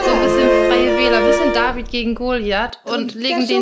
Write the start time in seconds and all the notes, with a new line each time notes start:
0.00 A3 F4 C5 D#5
0.85 A#3 A#4 D5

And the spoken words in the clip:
so ein bisschen freie Wähler, ein bisschen David gegen Goliath und, und legen das, den